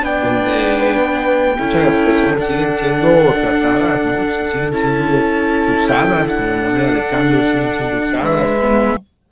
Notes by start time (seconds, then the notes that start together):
0.00 B3 D4 D5 G5
0.79 B4
1.57 C#4 E4 A4
2.37 D4 F#5
4.72 C#4 E4 A5
5.88 G5
6.27 D4 F#5
6.65 D4
8.20 G#3 B4 E5
8.61 B3